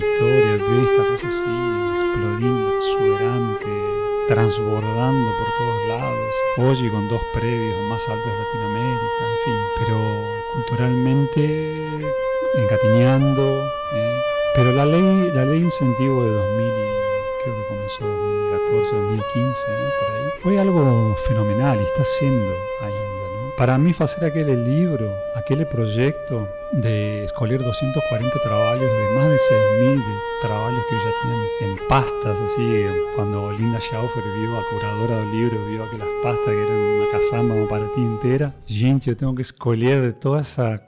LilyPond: \new Staff \with { instrumentName = "violin" } { \time 4/4 \tempo 4 = 50 gis'8 g'8 f'4 g'4 gis'4 | ais'4 c''8 ais'2~ ais'8~ | ais'2 c''4 d''4~ | d''4 c''2 gis'4 |
cis''4 c''2. | d''2. dis''8 d''8 | c''4 ais'4. gis'4. | ais'2 gis'2 | }